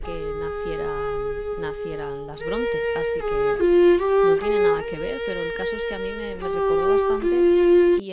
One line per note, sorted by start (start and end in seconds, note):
0.03 2.40 G#4
2.40 3.20 A#4
3.20 3.60 G#4
3.60 3.99 F4
3.99 4.39 G4
4.41 4.80 G#4
4.80 6.40 A#4
6.41 7.21 G4
7.21 8.00 F4